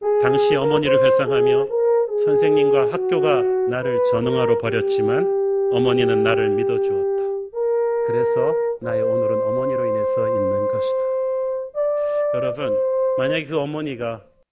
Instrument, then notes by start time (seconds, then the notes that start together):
horn
0.01 G#4
0.61 A#4
0.84 C5
1.24 G#4
1.69 A#4
2.08 G#4
2.91 F#4
3.80 B4
4.21 A#4
4.64 G4
7.53 A#4
8.82 C5
11.74 D5
12.59 C5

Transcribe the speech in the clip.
당시 어머니를 회상하며 선생님과 학교가 나를 저능아라 버렸지만 어머니는 나를 믿어주었다. 그래서 나의 오늘은 어머니로 인해서 있는 것이다. 여러분, 만약에 그 어머니가